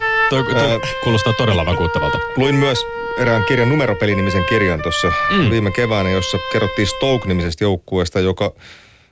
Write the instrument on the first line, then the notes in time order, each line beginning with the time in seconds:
oboe
0.00 A4
0.34 A#4
0.69 C5
1.70 A#4
2.41 A4
2.73 A#4
4.09 C5
4.77 D5
5.44 C5